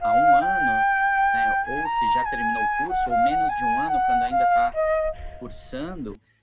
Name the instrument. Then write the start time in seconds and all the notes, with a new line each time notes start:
flute
0.00 F5
0.40 G5
1.64 G#5
1.85 A#5
2.24 G#5
2.87 F#5
3.09 F5
3.29 F#5
3.48 G#5
3.87 F#5
4.30 F5
4.73 D#5